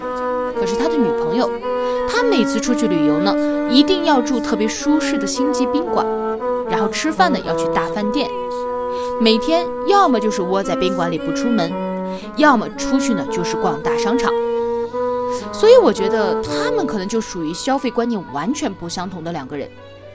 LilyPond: \new Staff \with { instrumentName = "bassoon" } { \time 4/4 \tempo 4 = 113 b4 ais2 b4 | cis'4 d'2.~ | d'4 cis'4 b4 a4 | b8 a8 gis8 fis8 e4 b4~ |
b1 | c'4 cis'4 fis4 gis4 | cis'4 a4 ais2 | b4 gis4 a4 d4 | }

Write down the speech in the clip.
可是他的女朋友，他每次出去旅游呢，一定要住特别舒适的星级宾馆，然后吃饭呢要去大饭店，每天要么就是窝在宾馆里不出门，要么出去呢就是逛大商场。所以我觉得他们可能就属于消费观念完全不相同的两个人。